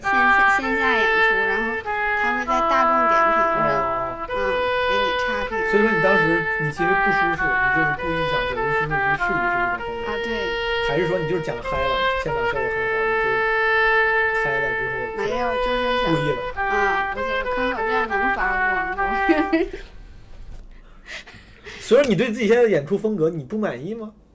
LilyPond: \new Staff \with { instrumentName = "oboe" } { \time 4/4 \tempo 4 = 98 g'4 a'2 gis'4 | e'2. b'4~ | b'4 a'2 g'4 | fis'4 b'4 a'8 g'8 f'4 |
ais'2. c''4 | ais'8 a'2.~ a'8~ | a'4 b'2 g'4 | c''8 b'8 a'8 g'8 fis'4 g'4 | }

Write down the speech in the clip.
线下线下演出，然后他会在大众点评上，哦，嗯，给你差评所以说你当时你其实不舒适，你就是故意想走出舒适区试一试这种风格，啊。对，还是说你就是讲嗨了，现场效果很好，你就嗨了之后没有，就是想故意的？啊，我就我看我这样能发光不？所以你对自己现在的演出风格你不满意吗？